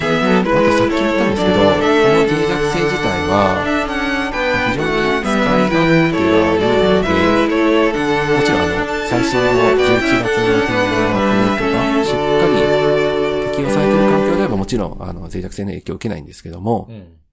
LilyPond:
<<
  \new Staff \with { instrumentName = "violin" } { \time 4/4 \tempo 4 = 132 e''4 b'4 cis''4 d''4 | e''4 fis''2. | e''8 fis''4 g''4 fis''4 e''8~ | e''8 g''4 cis''4 d''4 e''8~ |
e''8 cis''4 fis''2 a''8~ | a''4. g''4 fis''4.~ | fis''8 e''2 d''4.~ | d''2 b'2 | }
  \new Staff \with { instrumentName = "violin" } { \time 4/4 gis'8 a'8 b'4 a'2~ | a'1~ | a'4. b'4 fis'4 b'8~ | b'4. a'2 b'8~ |
b'8 a'2.~ a'8~ | a'8 d''8 cis''8 d''8 e''8 a'4 b'8~ | b'4. a'2~ a'8~ | a'2 g'2 | }
  \new Staff \with { instrumentName = "viola" } { \time 4/4 b4 e'2 d'4~ | d'8 cis'8 d'2.~ | d'2. cis'8 b8~ | b8 e'2 fis'4 e'8~ |
e'4. d'2~ d'8 | e'8 fis'4. e'8 d'4.~ | d'4. cis'4 fis'4.~ | fis'2 d'2 | }
  \new Staff \with { instrumentName = "cello" } { \time 4/4 e8 fis8 gis4 a8 g8 fis8 d8 | a4 d2~ d8 d'8~ | d'8 cis'4 b4 a4 g8 | fis8 e4 a4 gis8 fis8 gis8~ |
gis8 a4 d4 d'4. | cis'8 b8 a8 b8 cis'8 d'8 cis'8 b8 | a8 g4 a4 d4.~ | d2 g2 | }
>>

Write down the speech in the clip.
あとさっきも言ったんですけど、この脆弱性自体は、まあ、非常に使い勝手がいいので、もちろんあの、最新の11月の定例のアップデートがしっかり 適用されている環境であればもちろん、あの、脆弱性の影響を受けないんですけども、うん、